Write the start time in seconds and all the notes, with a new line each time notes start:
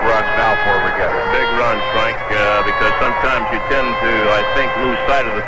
0.00 G#4
1.08 A#4
1.62 C5
2.18 C#5
3.29 C5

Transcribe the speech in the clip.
runs now for Righetti. Big runs, Frank, uh, because sometimes you tend to, I think, lose sight of the